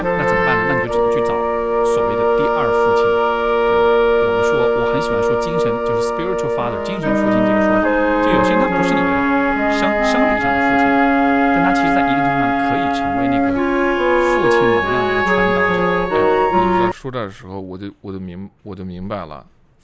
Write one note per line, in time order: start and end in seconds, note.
0.00 0.85 F3
0.00 7.00 F4
0.00 0.88 A4
0.00 0.85 C5
0.85 6.59 A#3
0.85 7.81 A#4
0.85 6.97 D5
6.59 7.01 G#3
6.99 7.82 G3
6.99 8.68 D#4
6.99 7.84 D#5
7.81 8.24 G#3
7.81 13.52 G#4
7.81 8.69 C5
8.30 8.67 F#3
8.67 9.10 F3
8.67 9.95 C#4
8.67 9.54 C#5
9.10 9.52 C#3
9.54 10.39 G#3
9.54 10.39 D#5
9.96 10.36 C4
10.36 13.13 C#3
10.36 13.53 C#4
10.36 13.53 F5
13.13 13.96 C#4
13.53 14.82 F4
13.53 16.92 C#5
13.53 16.07 G#5
13.96 14.39 B3
14.41 14.81 A#3
14.81 15.24 G#3
14.81 15.25 F#4
15.24 15.66 F#3
15.24 16.07 G#4
15.67 16.09 F3
16.07 16.51 D#3
16.07 16.49 F#4
16.07 16.92 A#5
16.49 16.92 F#3
16.49 16.91 F4